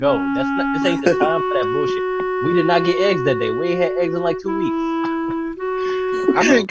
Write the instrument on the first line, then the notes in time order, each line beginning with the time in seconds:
clarinet
0.00 C#4
1.07 F#4
4.43 E4
5.56 F#4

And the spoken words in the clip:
go. That's not. This ain't the time for that bullshit. We did not get eggs that day. We ain't had eggs in like two weeks. I think